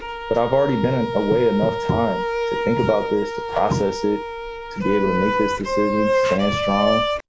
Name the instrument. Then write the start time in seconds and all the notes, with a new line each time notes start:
violin
0.00 A#4
4.80 B4
5.64 C5
6.39 D5